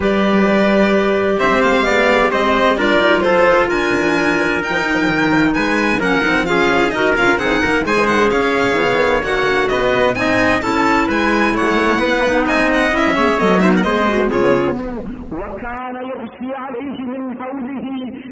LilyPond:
<<
  \new Staff \with { instrumentName = "violin" } { \time 4/4 \tempo 4 = 130 d''2. e''8 f''8~ | f''4 dis''4 d''4 c''4 | gis''2 g''2 | gis''4 fis''4 f''4 dis''8 f''8 |
fis''4 gis''8 fis''8 f''2 | fis''4 dis''4 gis''4 a''4 | gis''4 fis''2 gis''8 fis''8 | e''4 dis''8 e''16 fis''16 dis''4 cis''4 | }
  \new Staff \with { instrumentName = "trumpet" } { \time 4/4 b'2. c''4 | d''4 c''4 ais'4 a'4 | ais'1 | b'4 ais'4 gis'4 ais'4 |
gis'8 ais'8 c''4 cis''2~ | cis''4 b'4 dis''4 a'4 | b'4 cis''4 b'4 dis''4~ | dis''8 cis''4 c''16 ais'16 c''4 gis'4 | }
  \new Staff \with { instrumentName = "clarinet" } { \time 4/4 g'1~ | g'2 f'2~ | f'2 dis'2~ | dis'4 cis'8 dis'8 f'4 fis'8 f'8 |
dis'4 gis'2. | fis'2 dis'4 e'4~ | e'2~ e'8 dis'4. | e'8 gis'8 a'8 dis'8 gis'8 fis'8 f'4 | }
  \new Staff \with { instrumentName = "cello" } { \time 4/4 g2. c'4 | b4 c'4 d'8 dis'8 f'4 | d'2 dis'4 dis4 | gis4 ais8 c'8 cis'4 dis'8 cis'8 |
c'8 ais8 gis4 cis'4 b4 | ais4 b4 c'4 cis'4 | gis4 a4 b4 c'4 | cis'4 fis4 gis4 cis4 | }
>>